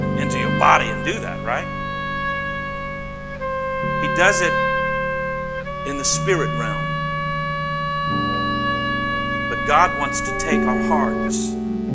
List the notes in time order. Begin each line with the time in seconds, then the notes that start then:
0.00 C5
1.14 C#5
3.39 C5
5.64 C#5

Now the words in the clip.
into your body and do that, right? He does it in the spirit realm. God wants to take our hearts